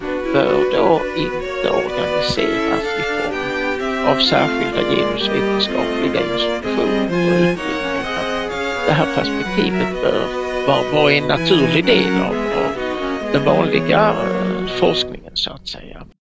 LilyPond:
<<
  \new Staff \with { instrumentName = "violin" } { \time 4/4 \tempo 4 = 127 b'2. cis''4 | d''4 e''4 f''4 g''4 | e''4 f''4 d''4 dis''4~ | dis''4 d''4 dis''4 gis''4 |
fis''2 f''4 fis''4~ | fis''8 e''8 dis''2. | gis''4 fis''4 e''4 dis''4~ | dis''4 cis''2 dis''4 | }
  \new Staff \with { instrumentName = "violin" } { \time 4/4 fis'2 b'4 cis''4 | b'4 a'2 g'4~ | g'4 f'2 g'4 | f'2 gis'4 c''4 |
cis''4 dis''4 cis''2 | b'8 ais'8 b'2.~ | b'4 ais'4 gis'4 fis'4 | gis'2 fis'2 | }
  \new Staff \with { instrumentName = "viola" } { \time 4/4 d'8 e'8 fis'8 e'8 fis'2~ | fis'4 e'4 d'2 | c'2 ais2 | c'4 ais4 c'4 f'4 |
dis'8 cis'8 gis'2 cis'4 | fis'1 | e'8 dis'8 cis'4 b8 cis'8 dis'8 cis'8 | b2 ais4 fis4 | }
  \new Staff \with { instrumentName = "cello" } { \time 4/4 b8 cis'8 d'8 cis'8 d'8 b8 ais4 | b4 cis'4 d'4 b4 | c'4 a4 gis4 g4 | a4 ais4 gis8 g8 f4 |
ais4 c'4 cis'8 b8 ais8 gis8 | fis4 b2 b,4 | e4 fis4 gis8 ais8 b8 ais8 | gis8 fis8 e4 fis4 b,4 | }
>>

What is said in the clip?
bör då inte organiseras i form av särskilda genusvetenskapliga institutioner och utbildningar utan det här perspektivet bör vara, vara en naturlig del av, av den vanliga eh, forskningen så att säga